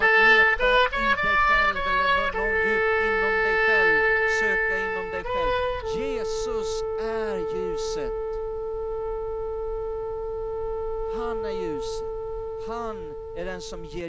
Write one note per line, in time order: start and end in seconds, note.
0.00 0.56 A4
0.59 0.88 B4
0.92 1.16 C#5
1.16 1.74 D5
1.74 2.32 C#5
2.33 5.24 A4
5.24 5.82 B4
5.83 13.98 A4